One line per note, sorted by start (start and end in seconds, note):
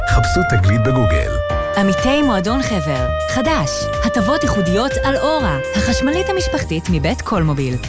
0.00 0.60 F5
0.64 1.24 D#5
1.24 2.44 D5
2.44 3.63 D#5
3.63 4.83 D5
4.84 6.63 C5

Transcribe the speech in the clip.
חפשו תגלית בגוגל. עמיתי מועדון חבר, חדש, הטבות ייחודיות על אורה, החשמלית המשפחתית מבית קולמוביל.